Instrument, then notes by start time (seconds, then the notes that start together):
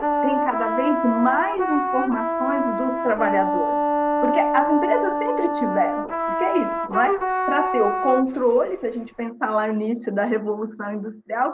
trombone
0.00 D4
0.51 E4
1.59 F#4
2.11 E4
3.16 D4
6.09 E4
6.93 F#4
7.04 G4
7.20 F#4